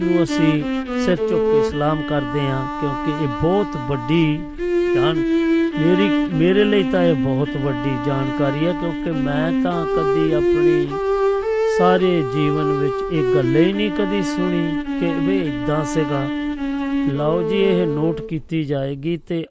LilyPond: \new Staff \with { instrumentName = "viola" } { \time 4/4 \tempo 4 = 105 e'8 d'8 c'8 b8 a4 d'4~ | d'1 | f'4 e'4 d'4 c'4~ | c'4 d'2. |
c'4 g'4 f'4 g'4 | a'4 g'2 fis'8 e'8 | d'2 cis'4 d'4~ | d'4 cis'4 a2 | }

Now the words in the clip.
ਨੂੰ ਅਸੀਂ ਸਿਰ ਝੁੱਕ ਕੇ ਸਲਾਮ ਕਰਦੇ ਹਾਂ, ਕਿਉਂਕਿ ਇਹ ਬਹੁਤ ਵੱਡੀ ਜਾਣ, ਮੇਰੀ, ਮੇਰੇ ਲਈ ਤਾਂ ਇਹ ਬਹੁਤ ਵੱਡੀ ਜਾਣਕਾਰੀ ਹੈ, ਕਿਉਂਕਿ ਮੈਂ ਤਾਂ ਕਦੀ ਆਪਣੀ ਸਾਰੇ ਜੀਵਨ ਵਿੱਚ ਇਹ ਗੱਲ ਹੀ ਨਹੀਂ ਕਦੀ ਸੁਣੀ ਕਿ ਵੇ ਇਦਾਂ ਸੀਗਾ। ਲਓ ਜੀ, ਇਹ ਨੋਟ ਕੀਤੀ ਜਾਏਗੀ ਤੇ